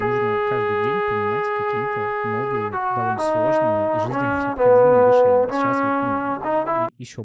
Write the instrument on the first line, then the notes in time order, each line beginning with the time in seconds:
trombone
0.00 G#4
2.72 F#4
3.17 D#4
4.12 C#4
4.57 B3
5.48 C#4
6.43 D#4
6.66 E4